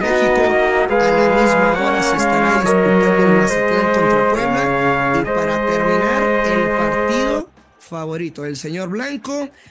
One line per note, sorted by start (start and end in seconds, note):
0.00 0.44 B3
0.00 0.87 D#4
0.00 0.89 F#4
0.00 0.87 D#5
0.45 0.89 A#3
0.88 1.74 G#3
0.88 1.75 G#4
0.88 1.75 B4
0.88 1.74 F5
1.74 2.16 A#3
1.74 2.63 C#4
1.74 3.49 C#5
1.74 2.17 F#5
2.16 2.60 G#3
2.16 2.62 F5
2.62 3.48 F#3
2.62 3.51 A#4
2.62 4.36 D#5
3.48 4.35 G#3
3.48 7.41 G#4
3.48 4.34 C5
4.34 5.24 C#3
4.34 5.21 C#5
4.34 5.23 F5
5.24 7.41 G#3
5.24 7.41 C5
5.24 7.41 D#5